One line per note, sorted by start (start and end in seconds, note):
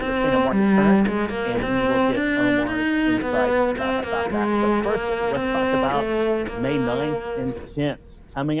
0.00 0.51 C4
0.51 1.05 G3
1.07 1.29 G#3
1.29 1.56 A#3
1.62 2.14 C4
2.14 2.67 D4
2.67 3.21 D#4
3.21 3.75 B3
3.77 4.03 C4
4.03 4.30 A#3
4.30 4.84 G#3
4.84 5.35 A#3
5.35 5.89 C4
5.92 6.46 A3
6.47 7.55 A#3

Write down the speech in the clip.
we're seeing a market turn and we will get Omar's insights uh, about that. But first, let's talk about May 9th and 10th, coming